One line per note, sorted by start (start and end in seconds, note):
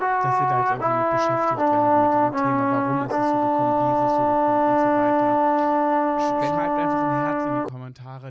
0.00 0.77 F#4
0.80 1.57 E4
1.57 2.32 D4
2.32 3.09 C#4
3.10 7.69 D4